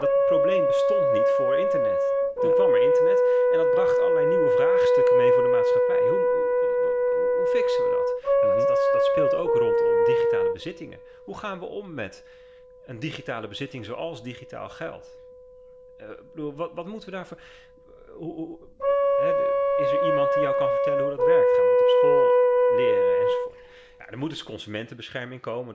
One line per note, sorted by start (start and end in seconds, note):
0.00 2.35 C#5
2.36 8.24 B4
8.24 9.41 C#5
9.44 10.58 A#4
10.58 18.80 B4
18.80 21.16 C#5
21.18 23.53 B4